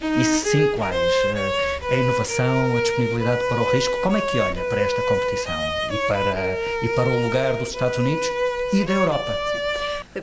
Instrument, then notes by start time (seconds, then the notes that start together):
violin
0.01 D#4
0.43 G#4
0.81 A#4
0.91 C5
1.34 C#5
1.81 B4
2.27 A#4
3.18 B4
4.09 C#5
4.55 B4
5.45 D#5
5.90 C#5
6.14 B4
6.35 A#4
7.73 B4
8.86 C#5
9.11 D5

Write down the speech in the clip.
E sim, quais? Eh, a inovação, a disponibilidade para o risco? Como é que olha para esta competição e para, e para o lugar dos Estados Unidos E da Europa? Sim.